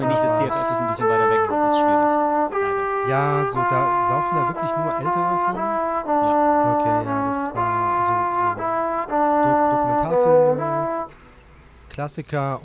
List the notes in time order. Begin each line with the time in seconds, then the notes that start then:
0.00 D#4
0.48 E4
1.00 A4
1.49 D4
2.52 G4
3.55 F4
4.54 E4
5.04 F4
5.55 E4
6.05 D4
7.04 C#4
7.56 F4
8.58 E4
9.09 D4
10.08 B3
10.57 E4